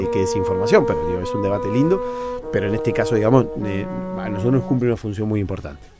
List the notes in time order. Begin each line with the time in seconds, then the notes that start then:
0.00 A#3
1.19 B3
2.41 D#3
3.59 F#3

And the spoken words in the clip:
qué, qué es información, pero digo, es un debate lindo. Pero en este caso, digamos, eh, a nosotros nos cumple una función muy importante.